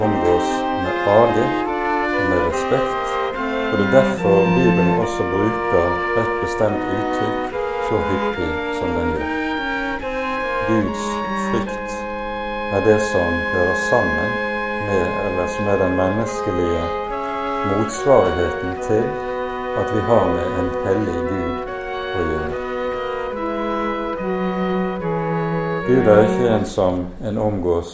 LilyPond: <<
  \new Staff \with { instrumentName = "oboe" } { \time 4/4 \tempo 4 = 72 c''2 d''4 dis''4 | f''4 a''4 d''2 | dis''4 f''2 g''4 | gis''4 ais''4 gis''2~ |
gis''2.~ gis''8 dis''8~ | dis''8 e''4 fis''4 dis''4.~ | dis''4. e''8 fis''4 dis''4 | e''4 dis''4 cis''2 | }
  \new Staff \with { instrumentName = "flute" } { \time 4/4 g'4 gis'4 a'8 b'8 c''4~ | c''4 ais'8 a'8 ais'2 | fis'4 b'4 ais'2 | c''4 cis''4 c''2~ |
c''1~ | c''8 cis''2 b'4.~ | b'2 cis''4 b'4~ | b'2. ais'4 | }
  \new Staff \with { instrumentName = "saxophone" } { \time 4/4 dis'4 f'2 g'4 | c'4 f'2. | dis'4 gis'4 d'4 dis'4~ | dis'1~ |
dis'2.~ dis'8 gis'8~ | gis'4. fis'2~ fis'8~ | fis'1 | e'4 fis'4 gis'4 fis'4 | }
  \new Staff \with { instrumentName = "cello" } { \time 4/4 c'4 f'8 dis'8 d'4 c'8 ais8 | a8 g8 f4 ais2 | b4 ais8 gis8 ais4 dis'8 cis'8 | c'8 ais8 gis8 g8 gis2~ |
gis1~ | gis8 cis'4 ais4 b4.~ | b2 ais4 b8 ais8 | gis4 fis4 e4 fis4 | }
>>